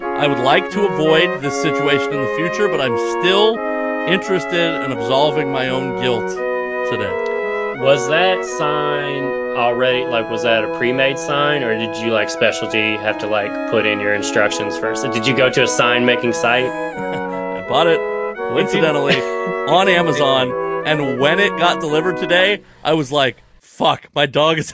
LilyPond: <<
  \new Staff \with { instrumentName = "trumpet" } { \time 4/4 \tempo 4 = 85 cis''4. dis''8 f''4 dis''4 | cis''4 dis''4 e''4 fis''4~ | fis''4 dis''4 e''4 fis''8 e''8 | dis''2 gis''2~ |
gis''4. fis''8 gis''2~ | gis''4 fis''2 gis''4 | fis''8 e''4. fis''4 e''4 | d''4 cis''8 d''16 e''16 cis''4 b'4 | }
  \new Staff \with { instrumentName = "saxophone" } { \time 4/4 gis'4 ais'8 c''8 cis''4 c''4 | ais'4 gis'2 fis'4 | ais'4 b'2 cis''4 | b'1~ |
b'2. dis''4 | gis'4 cis''4 b'2 | ais'4 b'4 cis''8 b'8 cis''4 | b'4. ais'16 gis'16 ais'4 fis'4 | }
  \new Staff \with { instrumentName = "horn" } { \time 4/4 f'4 fis'4 gis'4. fis'8 | f'4 dis'4 cis'2 | fis'2 gis'4 fis'4~ | fis'2 e'2~ |
e'2. dis'4 | e'2 dis'4 e'8 dis'8 | cis'4 gis'4 fis'2~ | fis'4 g'8 cis'8 fis'8 e'8 dis'4 | }
  \new Staff \with { instrumentName = "bassoon" } { \time 4/4 cis'4 fis4 cis'4 gis4 | ais4 c'4 cis'4 ais4 | fis4 b4 ais8 gis8 ais4 | b4 b,4 e2~ |
e4 e'4. dis'8 cis'8 c'8 | cis'8 b8 a4 b4 e4 | fis4 gis4 ais2 | b4 e4 fis4 b,4 | }
>>